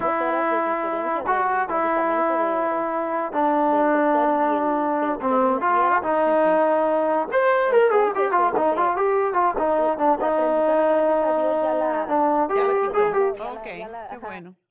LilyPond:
\new Staff \with { instrumentName = "trombone" } { \time 4/4 \tempo 4 = 144 e'2. fis'4 | e'1 | d'1~ | d'8 c'4 f'4 dis'4.~ |
dis'4. c''4 ais'8 gis'8 g'8 | f'8 dis'8 f'8 g'4 f'8 dis'4 | d'8 dis'2.~ dis'8~ | dis'4 d'4 g'4 gis'8 g'8 | }